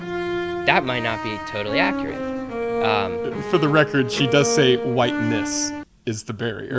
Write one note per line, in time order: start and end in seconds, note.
0.00 0.83 F4
0.84 1.66 D#4
1.66 2.08 C#4
2.10 2.49 C4
2.49 3.33 A#3
3.33 4.17 G#3
4.19 5.01 A#3
5.01 5.83 D4